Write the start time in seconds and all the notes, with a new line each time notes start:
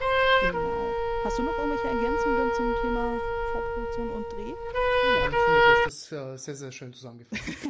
0.00 C5
0.53 A#4
4.73 B4
5.32 A#4